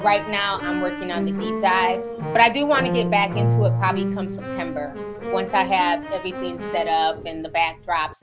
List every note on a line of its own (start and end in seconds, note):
0.00 0.55 D#4
0.59 1.12 D4
1.12 1.39 G3
1.41 1.66 A3
1.66 2.20 A#3
2.20 2.75 D#3
2.78 3.32 F3
3.32 3.87 A#2
3.87 4.40 G3
4.40 4.94 C4
4.94 5.21 G#3
5.21 5.49 A#3
5.49 5.76 C4
5.76 6.02 D4
6.02 6.30 D#4
6.30 6.58 C4
6.58 7.12 G#3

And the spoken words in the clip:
Right now, I'm working on the deep dive, but I do want to get back into it probably come September. Once I have everything set up and the backdrops